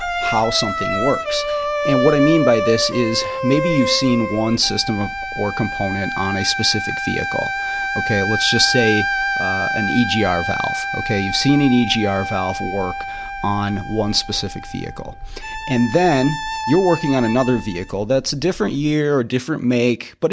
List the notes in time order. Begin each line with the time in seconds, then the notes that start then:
0.00 F5
0.43 E5
1.25 D5
2.91 C5
4.61 G5
15.40 A5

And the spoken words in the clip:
how something works. And what I mean by this is maybe you've seen one system of, or component on a specific vehicle. Okay, let's just say uh, an EGR valve. Okay, you've seen an EGR valve work on one specific vehicle. And then you're working on another vehicle that's a different year or different make, but